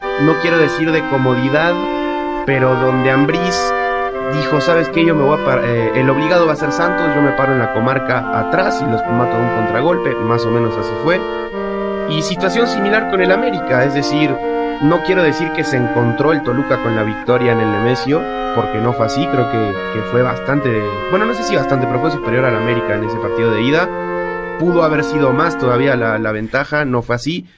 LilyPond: <<
  \new Staff \with { instrumentName = "flute" } { \time 4/4 \tempo 4 = 73 g''2 a''4 g''4 | f''4 e''4 d''4 c''4 | d''4 e''4 f''2 | d''2 dis''4 f''4~ |
f''2 g''2 | gis''4 g''4 fis''4 f''4 | dis''2 f''4 dis''4 | cis''4 c''8 ais'2~ ais'8 | }
  \new Staff \with { instrumentName = "oboe" } { \time 4/4 d''4 c''2 ais'8 c''8 | d''4 c''4 b'4 a'4 | g'2 f'4 a'4 | ais'2. a'4 |
ais'1 | c''4 cis''4 dis''4 cis''4~ | cis''4 c''4. ais'8 c''4 | ais'4 a'4 f'2 | }
  \new Staff \with { instrumentName = "clarinet" } { \time 4/4 g'8 f'8 dis'4 f'4 g'4~ | g'2~ g'8 f'8 e'4 | d'4 c'2 f'4~ | f'2 g'4 c'4 |
d'8 dis'8 f'8 d'8 dis'2~ | dis'4 ais'4 gis'2 | ais'4 gis'8 fis'8 f'2~ | f'2 cis'2 | }
  \new Staff \with { instrumentName = "bassoon" } { \time 4/4 b4 c'4 d'4 dis'4 | b4 c'4 g4 a4 | b4 c'4 a4 f4 | ais4 a4 g4 f4 |
ais8 c'8 d'8 ais8 dis'4 d'4 | c'4 ais4 c'4 cis'4 | fis4 gis4 cis'4 a4 | ais4 f4 ais2 | }
>>